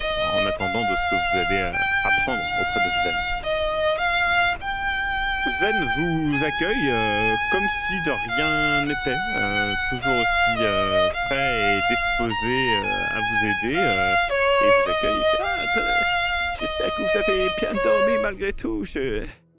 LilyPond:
\new Staff \with { instrumentName = "violin" } { \time 4/4 \tempo 4 = 105 dis''4 f''2 g''4 | f''2 dis''4 f''4 | g''2. gis''4~ | gis''2~ gis''8 f''4 fis''8~ |
fis''4. f''4 dis''4 f''8~ | f''4. ais''4 gis''4. | f''4 cis''4 dis''4 f''4~ | f''4 dis''2 cis''4 | }